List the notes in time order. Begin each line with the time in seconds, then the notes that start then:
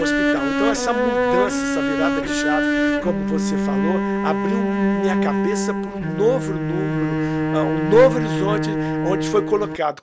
0.00 D4
0.37 C#4
0.75 B3
1.48 C#4
2.26 D4
3.02 G3
6.01 D#3